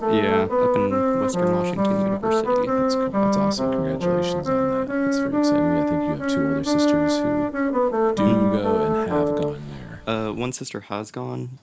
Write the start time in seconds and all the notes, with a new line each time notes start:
0.00 A3
0.49 B3
0.89 C4
1.32 F3
1.75 G3
2.21 A3
2.43 B3
2.65 C4
3.12 G3
3.55 C3
3.99 F3
4.44 C4
4.86 C#4
5.30 D4
6.18 C#4
6.65 D4
7.52 C#4
7.72 B3
7.91 A3
8.16 G3
8.62 A3
9.08 D3